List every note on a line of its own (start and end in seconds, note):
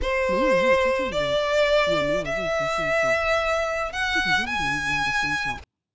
0.02 1.12 C5
1.12 2.24 D5
2.25 3.92 E5
3.92 4.46 F#5
4.46 5.58 G#5